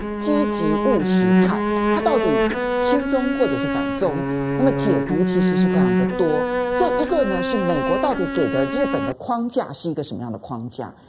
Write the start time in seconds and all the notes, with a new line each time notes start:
0.00 G#3
1.00 F#3
1.49 G#3
1.99 A3
2.52 B3
3.00 C#4
4.04 C#3
5.08 F#3
6.09 B3
7.07 C4
8.13 C#4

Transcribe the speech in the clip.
积极务实派，他到底亲中或者是反中？那么解读其实是非常的多。所以一个呢是美国到底给的日本的框架是一个什么样的框架？